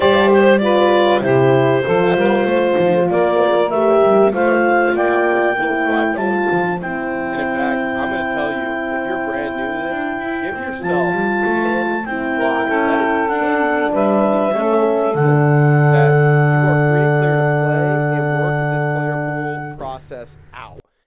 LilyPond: <<
  \new Staff \with { instrumentName = "clarinet" } { \time 4/4 \tempo 4 = 97 d''8 c''8 d''4 c''2~ | c''4 d''4 e''4 f''4 | g''2 a''4 g''4~ | g''1~ |
g''4. a''2 g''8~ | g''4. fis''4 e''4.~ | e''8 fis''2.~ fis''8~ | fis''1 | }
  \new Staff \with { instrumentName = "saxophone" } { \time 4/4 c''4 b'4 g'4 a'8 ais'8 | c''4 ais'2 c''4 | d''4 c''2.~ | c''1~ |
c''1 | ais'8 a'2 b'4 a'8~ | a'1~ | a'1 | }
  \new Staff \with { instrumentName = "horn" } { \time 4/4 g'4 f'4 e'4 f'4~ | f'2 g'4 f'4~ | f'4 e'4 f'4 e'4~ | e'1~ |
e'4. f'2 e'8~ | e'4. d'2 cis'8~ | cis'8 d'2.~ d'8~ | d'1 | }
  \new Staff \with { instrumentName = "double bass" } { \time 4/4 g2 c4 f8 g8 | a8 f8 ais4 a8 g8 a4 | ais4. a8 g8 f8 c'4~ | c'1 |
d'8 e'8 c'8 f8 g8 a4 c'8~ | c'8 cis'4 d'4 g4 a8~ | a8 d2.~ d8~ | d1 | }
>>